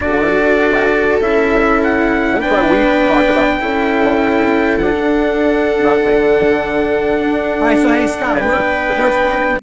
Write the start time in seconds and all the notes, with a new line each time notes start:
0.00 D4 F#4 A4 D5
1.21 C#4 E4 E5
1.83 F#5
2.39 B3 D4 B4 G5
3.59 C#4 E4 A4
4.78 D4 F#5
6.01 D3
7.19 D4
8.36 B3 B4 G5